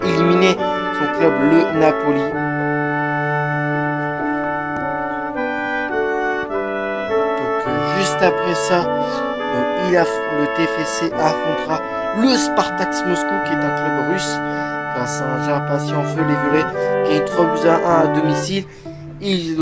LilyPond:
<<
  \new Staff \with { instrumentName = "clarinet" } { \time 4/4 \tempo 4 = 104 a'4 d''4 e''2 | fis''1~ | fis''4~ fis''16 g''4 fis''4 e''8.~ | e''4~ e''16 d''4 cis''4 d''8.~ |
d''4~ d''16 cis''2 d''8.~ | d''16 e''4 fis''2~ fis''8.~ | fis''2.~ fis''8 e''8 | fis''4 d''2~ d''8 c''8 | }
  \new Staff \with { instrumentName = "trumpet" } { \time 4/4 e'4 a'4 b'4 a'4~ | a'1~ | a'4~ a'16 b'4 fis'4 b'8.~ | b'16 a'2.~ a'8.~ |
a'16 gis'4 a'2 fis'8.~ | fis'16 a'2.~ a'8.~ | a'2.~ a'8 g'8 | a'4 g'4 a'8 g'8 fis'4 | }
  \new Staff \with { instrumentName = "trombone" } { \time 4/4 cis'4 d'2 cis'4 | d'1~ | d'1~ | d'16 cis'4 fis'4 e'4 d'8 cis'16~ |
cis'16 d'4 e'2 d'8.~ | d'16 e'4 d'2~ d'8.~ | d'1 | c'4 b4 a4 d'4 | }
  \new Staff \with { instrumentName = "tuba" } { \time 4/4 g4 fis4 g4 a4 | d2.~ d16 d'8.~ | d'16 cis'4 b4 a4 g8.~ | g16 a4 d4 a4 b8.~ |
b4~ b16 a2 b8.~ | b16 cis'4 d'2 d8.~ | d1~ | d8 e16 fis16 g4 fis4 d4 | }
>>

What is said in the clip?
éliminer son club, le Napoli. Donc euh, juste après ça, euh, le TFC affrontera le Spartak Moscou qui est un club russe. Grâce à un jar patient en feu, les Violets gagnent 3 buts à 1 à domicile. Ils